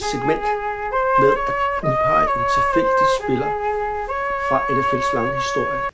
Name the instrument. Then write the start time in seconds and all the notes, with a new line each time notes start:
flute
0.01 G#4
0.91 C5
1.35 C#5
1.82 D#5
2.27 C#5
2.72 C5
3.19 G#4
4.07 C#5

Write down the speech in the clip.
segment med at udpege en tilfældig spiller fra NFL's lange historie